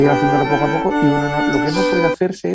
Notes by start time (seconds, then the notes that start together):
0.00 B3 D4 G4 G5
0.43 C#4 E4 A4
0.88 D4 F#5
1.72 B3 B4 G5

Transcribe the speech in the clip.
ir haciéndolo poco a poco y uno lo que no puede hacerse